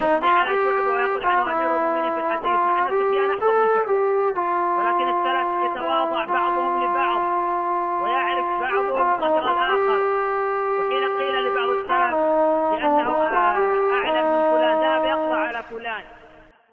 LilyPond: \new Staff \with { instrumentName = "trombone" } { \time 4/4 \tempo 4 = 124 dis'8 f'8 g'4. f'8 e'4~ | e'4 f'4 g'4 a'4 | g'4 f'2. | e'4 f'2.~ |
f'2 g'8 f'8 dis'8 f'8 | g'1~ | g'8 f'8 dis'4. d'8 dis'8 f'8 | g'4 dis'2. | }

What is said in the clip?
يثني على شعبة ويقول عنه أمير المؤمنين في الحديث مع أن سفيان أحفظ من شعبة. ولكن السلف يتواضع بعضهم لبعض ويعرف بعضهم قدر الآخر. وحين قيل لبعض السلف بأنه آه، أعلم من فلان ذهب يقرأ على فلان.